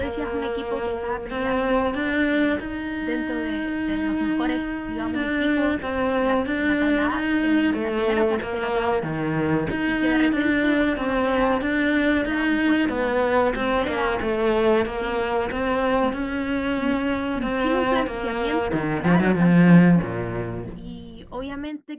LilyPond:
\new Staff \with { instrumentName = "cello" } { \time 4/4 \tempo 4 = 93 ais2 c'4 d'4 | dis'1 | d'4 c'4 d'4 dis'4 | a4 ais4 dis4 dis'4 |
d'4 c'4 d'4 dis'4 | b4 c'8 ais8 a4 ais4 | c'4 cis'2 c'4 | ais4 dis8 f16 fis16 f4 ais,4 | }